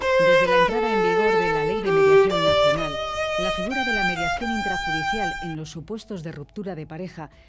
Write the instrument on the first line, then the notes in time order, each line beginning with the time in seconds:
violin
0.01 C5
0.45 B4
0.68 A4
1.85 G4
2.30 D5
2.77 D#5
3.70 G5
4.16 F5
4.41 G5